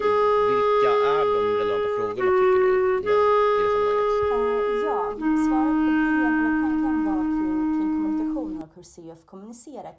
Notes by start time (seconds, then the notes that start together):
0.00 G#4
2.17 F#4
3.03 G#4
5.17 D#4